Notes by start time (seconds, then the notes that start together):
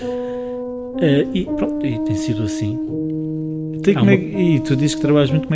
0.00 B3
0.93 C4
1.46 D4
1.90 D#4
2.88 D#3
4.33 D#4
5.03 D4
5.28 C4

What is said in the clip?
Uh, e pronto, e tem sido assim. Tem, uma... é, e tu dizes que trabalhas muito, como